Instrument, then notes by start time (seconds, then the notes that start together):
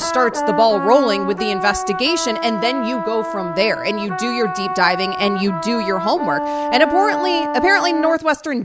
trombone
0.00 E4
0.33 D4
0.69 C#4
1.37 F#4
2.05 E4
4.08 F#4
5.45 E4
6.17 D4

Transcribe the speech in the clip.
starts the ball rolling with the investigation. And then you go from there and you do your deep diving and you do your homework. And apparently, apparently Northwestern